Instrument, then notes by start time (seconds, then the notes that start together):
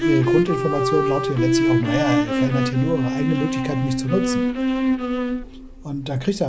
viola
0.00 E4
0.24 F4
0.45 G4
1.37 E4
1.85 D4
2.26 C4
2.50 B3
2.72 C4
4.08 B3
4.54 C4
4.98 B3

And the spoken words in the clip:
ihre Grundinformation lautet ja letztlich auch, naja, ihr verändert hier nur eure eigene Möglichkeit, mich zu nutzen. Und da kriegt er